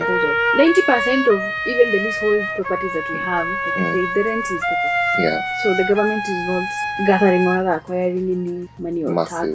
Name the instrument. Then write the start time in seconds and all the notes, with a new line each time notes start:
trumpet
0.00 A#4
0.65 C#5
1.29 D#5
2.64 C#5
4.61 F5
5.26 F#5
5.95 G#5